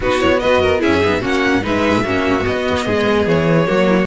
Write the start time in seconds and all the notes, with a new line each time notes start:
0.00 B3 D#4 F#4 B4
0.18 E4 C#5
0.39 F#4 B4 D#5
0.60 A#4
0.79 C#4 E4 G#4 E5
1.01 B3 D#4
1.20 A#3 C#4 F#4 F#5
1.61 G#3 D#4 B4 E5
2.03 A#3 C#4 F#4
2.40 B3 D#5
2.86 G#3 G#4
3.26 E3 C#5
3.66 F#3 A#3 F#4
3.88 E4
3.98 F#4